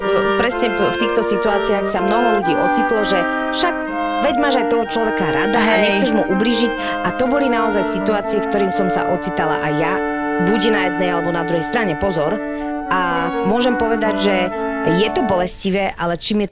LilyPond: <<
  \new Staff \with { instrumentName = "flute" } { \time 4/4 \tempo 4 = 124 d''4 f''4 d''4. dis''8 | f''4 g''4 dis''2 | f''2 g''2~ | g''2 f''2 |
e''4. f''4. fis''4~ | fis''1~ | fis''4. e''8 fis''2~ | fis''4 e''2 fis''4 | }
  \new Staff \with { instrumentName = "oboe" } { \time 4/4 ais'4 c''4. ais'4. | c''4 g'2. | c''4 ais'2.~ | ais'4 c''2 ais'4~ |
ais'4 a'2.~ | a'1~ | a'2. cis''4 | fis'4 b'4 a'2 | }
  \new Staff \with { instrumentName = "clarinet" } { \time 4/4 g'4 f'2 g'4 | f'4 d'4 dis'2~ | dis'4 d'4 dis'2~ | dis'2. d'4~ |
d'4 cis'4 d'2~ | d'1~ | d'2. cis'4 | d'2 cis'4 a4 | }
  \new Staff \with { instrumentName = "bassoon" } { \time 4/4 g4 a4 ais4 a8 g8 | a4 b4 c'2 | gis4 ais4 dis2 | dis'8 d'8 c'8 ais8 gis4 ais4 |
a8 g8 a4 d2~ | d1~ | d4 d'4. cis'8 b8 ais8 | b8 a8 g4 a4 d4 | }
>>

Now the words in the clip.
e, presne v týchto situáciách sa mnoho ľudí ocitlo, že však veď máš aj toho človeka rada Hej. a nechceš mu ubližiť. A to boli naozaj situácie, v ktorým som sa ocitala aj ja, buď na jednej alebo na druhej strane, pozor. A môžem povedať, že je to bolestivé, ale čím je